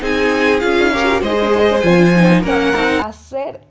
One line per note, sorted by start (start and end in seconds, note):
0.00 0.62 C4
0.00 0.60 D#4
0.00 0.92 G#4
0.00 0.59 G#5
0.59 1.21 C#4
0.59 0.91 F4
0.59 1.20 F5
0.92 1.23 G4
0.92 1.21 A#4
1.21 1.82 G#3
1.21 1.83 G#4
1.21 2.42 C5
1.21 1.80 D#5
1.80 2.43 F3
1.80 2.14 F4
1.80 2.41 G#5
2.16 2.44 D#4
2.42 2.73 A#3
2.42 2.73 C#4
2.42 3.02 A#4
2.42 3.02 F#5
2.73 3.02 C4
2.73 3.02 D#4